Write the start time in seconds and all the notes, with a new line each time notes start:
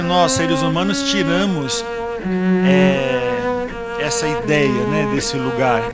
0.00 C4
0.74 C#4
1.45 A#3
2.24 F#3
2.93 B3
3.71 A#3
4.42 G#3
5.20 A#3